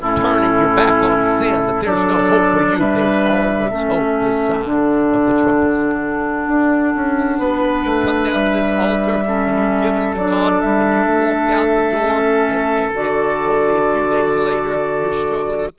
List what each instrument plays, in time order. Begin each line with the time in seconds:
0.00 bassoon A2, clarinet C#4, oboe E4, flute A4
1.84 bassoon F#3, clarinet D4, oboe A4, flute D5
2.78 bassoon G3, oboe B4, flute E5
3.70 bassoon A3, clarinet C#4, oboe A4
4.63 bassoon D3, clarinet D4, flute F#5
6.47 bassoon D4
6.95 bassoon C#4
7.38 bassoon B3, oboe B4
7.84 bassoon A3
8.30 bassoon G3, flute E5
9.25 clarinet C#4, oboe A4
10.14 bassoon F#3, clarinet D4, flute D5
10.60 bassoon G3, flute E5
11.06 bassoon A3
12.01 clarinet C#4
12.92 bassoon D3, clarinet F#4, flute D5